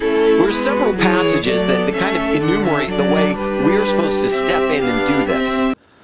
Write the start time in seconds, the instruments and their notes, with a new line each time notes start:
0.00 cello A3, viola C#4, violin E4 A4
0.47 cello G#3, viola B3, violin B4
0.72 violin F#4
0.93 cello F#3, viola E4, violin G#4
1.00 violin C#5
1.18 cello E3
1.43 cello F#3, viola A3, violin A4 D5
1.69 viola B3
1.91 cello A3, viola C#4, violin E5
2.38 cello D3, viola D4, violin F#5
2.63 viola C#4, violin E5
2.86 cello F#3, viola D4, violin D5
3.34 cello G3, violin G4 B4
4.30 cello C4, viola C4, violin E5
4.80 cello B3, viola D4, violin F5
5.26 cello C4, viola C4, violin E5